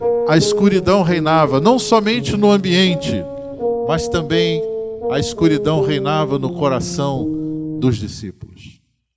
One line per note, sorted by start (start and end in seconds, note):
0.00 0.36 A#3
0.39 0.71 G#3
0.71 1.06 F#3
1.06 1.42 D#3
1.44 2.13 G#3
2.13 2.84 C#3
2.85 3.57 C#4
3.59 4.30 A#3
4.30 5.01 A3
5.01 5.35 A#3
5.35 5.71 G#3
5.74 6.41 G3
6.41 7.12 F3
7.15 7.86 D#3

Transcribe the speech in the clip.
a escuridão reinava, não somente no ambiente, mas também a escuridão reinava no coração dos discípulos.